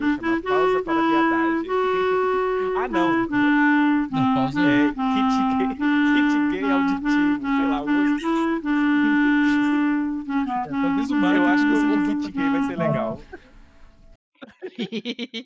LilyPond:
\new Staff \with { instrumentName = "clarinet" } { \time 4/4 \tempo 4 = 146 d'8 e'8 fis'4 e'2 | fis'2. e'4 | d'2 c'4 d'4 | c'2 d'2 |
cis'4 d'4 cis'4 d'4 | e'4 d'2.~ | d'4 cis'8 b8 cis'4 d'4~ | d'2 cis'4 a4 | }